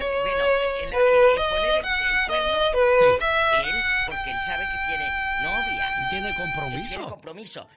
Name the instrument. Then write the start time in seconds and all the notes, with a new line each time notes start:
violin
0.00 C#5
0.93 B4
1.36 D#5
1.83 F#5
2.28 D#5
2.73 B4
3.20 E5
3.63 F#5
4.11 G5